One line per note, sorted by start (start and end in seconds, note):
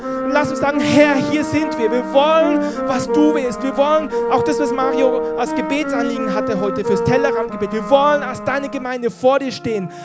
0.00 0.68 C4
0.69 1.37 D4
1.37 2.39 D#4
2.39 2.73 D4
2.74 3.06 C4
3.06 3.40 A#3
3.42 4.09 G#3
4.09 4.77 A#3
4.79 5.44 D#3
5.44 5.78 D#4
5.80 6.13 C#4
6.13 6.81 C4
6.82 7.48 A#3
7.48 8.84 G#3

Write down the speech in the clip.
Und lass uns sagen, Herr, hier sind wir. Wir wollen, was du willst. Wir wollen auch das, was Mario als Gebetsanliegen hatte heute fürs Tellerrandgebet. Wir wollen als deine Gemeinde vor dir stehen.